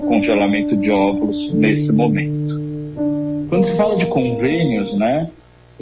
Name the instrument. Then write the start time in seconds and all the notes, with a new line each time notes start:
tuba
0.00 D4
1.48 D3
2.96 D4
3.52 A#3